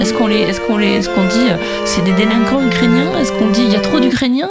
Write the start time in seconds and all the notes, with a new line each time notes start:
0.00 D4 F4 A4 D5
0.29 C4
0.51 A#3 A#4
0.76 D#5
1.02 A3 C5 F5
1.54 G#3 A#4 D5
2.05 G3 G4 E5
2.57 F3 A4 C5 F5
3.11 G3 G4 D5
3.62 B4
3.89 F4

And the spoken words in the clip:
Est-ce qu'on les, est-ce qu'on les, est-ce qu'on dit euh, c'est des délinquants ukrainiens? Est-ce qu'on dit il y a trop d'Ukrainiens?